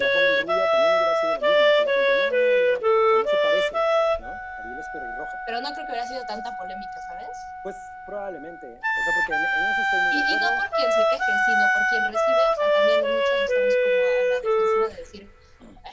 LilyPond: \new Staff \with { instrumentName = "clarinet" } { \time 4/4 \tempo 4 = 129 cis''4 e''2 d''4 | cis''4 b'4 a'4 d''4 | e''4 fis''2.~ | fis''1~ |
fis''2. a''4 | g''2. e''4 | fis''2 e''4 d''4 | cis''4 b'2 a'4 | }